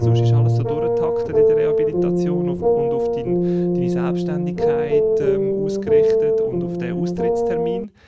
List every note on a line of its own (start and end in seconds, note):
0.00 0.64 A#2
0.64 1.29 A#3
1.32 1.92 A3
1.92 2.58 F3
2.61 3.25 A#3
3.25 4.55 F3
4.58 4.89 A#3
4.89 5.20 A3
5.20 5.85 G3
5.86 6.51 A3
6.52 7.17 F3
7.18 7.83 A#3